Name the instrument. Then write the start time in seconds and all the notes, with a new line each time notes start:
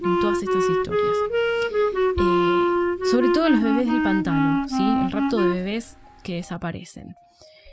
clarinet
0.00 F4
0.43 F#4
0.87 G#4
1.29 A#4
1.70 G#4
1.92 F#4
2.14 F4
2.97 F#4
3.18 F4
3.41 D#4
3.59 C#4
3.85 D#4
4.23 C#4
4.68 C4
5.10 C#4
5.33 F4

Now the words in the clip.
en todas estas historias. Eh, sobre todo los bebés del pantano, ¿sí? El rapto de bebés que desaparecen.